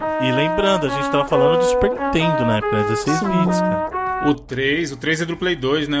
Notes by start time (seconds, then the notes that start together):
0.00 D#4
0.86 C#4
1.31 B3
1.97 C#4
2.19 D#4
2.61 G#4
3.07 F#4
3.24 E4
3.48 D#4
3.92 F#4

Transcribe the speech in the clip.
E lembrando, a gente tava falando de Super Nintendo na época, né? 16 Sim. bits, cara. O 3, o 3 é do Play 2, né?